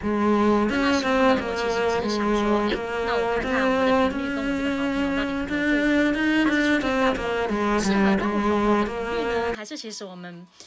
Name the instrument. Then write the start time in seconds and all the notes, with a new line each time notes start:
cello
0.02 G#3
0.69 C#4
1.03 C4
1.39 A#3
2.03 G#3
2.74 A#3
3.43 C4
4.11 C#4
5.49 D4
6.14 D#4
6.48 D4
6.81 C4
7.16 A#3
7.49 G#3
7.83 G3
8.20 G#3
8.86 A#3